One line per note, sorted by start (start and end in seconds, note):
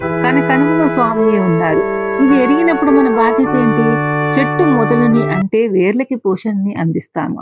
0.00 1.12 E3
0.00 2.27 E4
0.00 1.13 G#4
0.00 1.13 B4
1.12 1.69 A3
1.12 5.42 A4
1.12 3.42 C#5
1.69 2.26 G3
2.27 2.86 F#3
2.27 2.85 F#4
2.85 3.43 A3
2.85 3.13 G4
3.13 3.42 E4
3.42 5.42 D3
3.42 5.11 F#4
3.42 5.14 D5
5.11 5.40 G4
5.11 5.42 E5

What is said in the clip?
కనకనుములో స్వామియే ఉన్నారు. ఇది ఎరిగినప్పుడు మన బాధ్యత ఏంటి? చెట్టు మొదలుని అంటే వేర్లకి పోషణని అందిస్తాము.